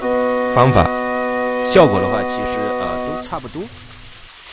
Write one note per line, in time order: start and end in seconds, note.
0.00 3.28 B3
0.00 3.26 F#4
0.00 3.26 B4
0.00 3.27 D#5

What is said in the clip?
方法，效果的话其实呃都差不多。